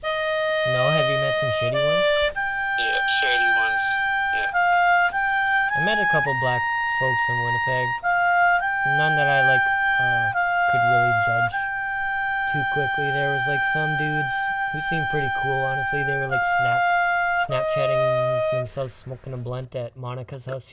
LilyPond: \new Staff \with { instrumentName = "clarinet" } { \time 4/4 \tempo 4 = 103 dis''2. d''4 | g''2.~ g''8. f''16~ | f''8. g''4 gis''4 ais''4~ ais''16~ | ais''4.~ ais''16 f''4 g''4~ g''16~ |
g''4.~ g''16 f''2 g''16~ | g''1~ | g''1 | f''2 dis''2 | }